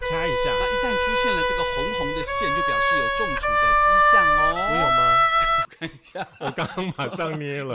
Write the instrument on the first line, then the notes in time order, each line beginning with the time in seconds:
oboe
0.01 B4
2.26 C#5
3.42 D5
4.54 E5